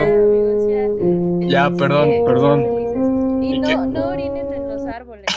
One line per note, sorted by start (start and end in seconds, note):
0.00 0.98 G#3
1.00 1.97 F3
1.97 2.94 A#3
2.94 3.93 C4
3.94 4.92 C#4